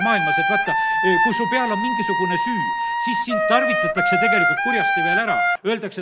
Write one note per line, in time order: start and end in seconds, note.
0.00 0.65 G5
0.66 1.30 A5
1.30 3.26 A#5
3.29 3.94 D#5
3.95 4.56 F5
4.56 5.21 G5
5.26 5.56 F5